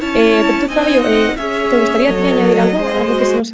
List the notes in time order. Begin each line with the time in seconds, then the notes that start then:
0.00 C#4 E4 C#5 A5
0.67 C4 D#4 D#5 G#5
1.02 F#5
1.36 C#4 G#4 C#5 E5
2.04 F#3 A4 D#5
2.75 G#3 G#4 C5
3.08 F#4